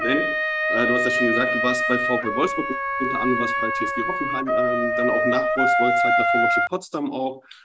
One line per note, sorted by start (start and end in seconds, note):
0.00 2.22 D#5
2.23 4.45 C#5
4.46 5.57 D#5
5.57 6.67 F5